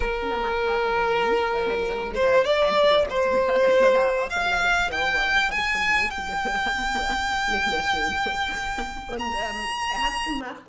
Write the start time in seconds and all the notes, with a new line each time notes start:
0.00 A#4
2.14 C5
2.44 D5
3.09 C5
4.29 F5
4.91 G5
5.51 G#5
6.10 G5
9.18 A#5